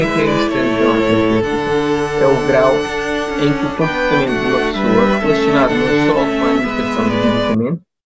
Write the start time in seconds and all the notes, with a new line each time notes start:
0.00 G#3 E4 B4 E5
0.26 D5
0.47 A3 A4 C#5
0.96 A2
1.42 D3 D4 F#5
2.86 D4
3.29 C#4
3.77 B3 B4 G5
4.26 A3 F#4 F#5
4.73 G3 B4 E5
5.20 A3 C#4 A4
5.66 D3 D4 F#5
6.13 A3 C#4 E5
6.61 G#3 B3 B4
7.09 D5